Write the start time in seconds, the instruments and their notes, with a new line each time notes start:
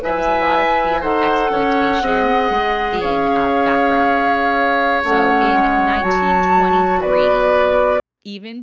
0.00 bassoon E4, clarinet B4, oboe E5, flute G#5
1.00 bassoon D#4, clarinet A4, oboe C5, flute F#5
1.50 bassoon C#4, oboe C#5
2.01 bassoon C4, clarinet G#4, oboe D#5
2.50 bassoon G#3
3.00 bassoon C#4, oboe C#5, flute F5
5.03 bassoon A3, clarinet C#4, flute F#5
5.52 bassoon G#3
6.00 bassoon F#3, clarinet F#4, flute A5
7.01 bassoon B3, oboe B4, flute D5